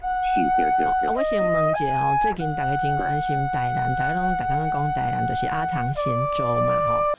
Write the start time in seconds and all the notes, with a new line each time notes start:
0.00 F#5
1.16 D#5
1.73 G#5
2.38 F#5
5.96 D5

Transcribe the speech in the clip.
是，对对对。我先问一下吼，最近大家真关心台南，大家拢大刚刚讲台南就是阿唐咸粥嘛，吼。